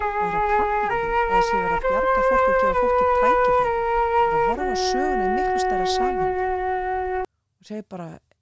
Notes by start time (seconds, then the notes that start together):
0.00 G#4
0.89 A#4
1.82 C5
2.73 B4
3.64 A#4
4.56 F#4